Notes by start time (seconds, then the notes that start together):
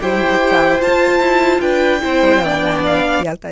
0.00 E4 G4 C5 G5
0.79 F4 A5
1.19 E4
1.60 D4 B4 G5
2.00 C4 E4 C5
2.43 B3 D4 D5
2.85 F5